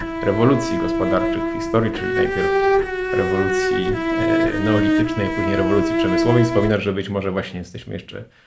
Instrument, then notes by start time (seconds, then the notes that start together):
cello
0.00 E4
1.97 F#4
2.25 G4
2.82 F#4
3.93 E4
4.50 D#4
5.04 E4